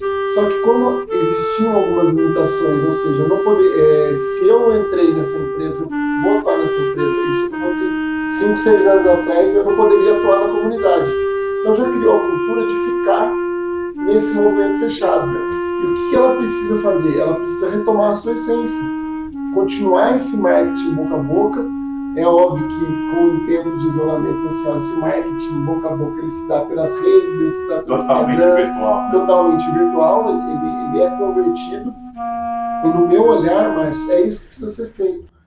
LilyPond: \new Staff \with { instrumentName = "clarinet" } { \time 4/4 \tempo 4 = 56 g'4 a'4 g'2~ | g'4. d'8 g'8 f'8 dis'4~ | dis'4 f'4 g'4 f'4~ | f'4 d'4 f'2~ |
f'4 dis'4 cis'2~ | cis'4 dis'4 e'2~ | e'4 fis'4 b2~ | b2 ais4 dis'4 | }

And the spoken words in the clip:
Só que como existiam algumas limitações, ou seja, eu não poder, é, se eu entrei nessa empresa, eu vou atuar nessa empresa, isso eu estou falando de 5, 6 anos atrás, eu não poderia atuar na comunidade. Então já criou a cultura de ficar nesse movimento fechado. E o que ela precisa fazer? Ela precisa retomar a sua essência, continuar esse marketing boca a boca. É óbvio que com o tempo de isolamento social, esse marketing boca a boca ele se dá pelas redes, ele se dá pelo totalmente Instagram, virtual, né? totalmente virtual. Ele, ele é convertido. E no meu olhar, mas é isso que precisa ser feito: